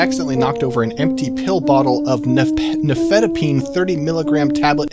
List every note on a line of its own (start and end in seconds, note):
0.00 0.33 C4
0.34 0.98 A#3
0.98 1.62 C4
1.62 2.25 D4
2.25 2.90 D#4
2.95 3.58 E4
3.58 4.23 C#4
4.23 4.88 D4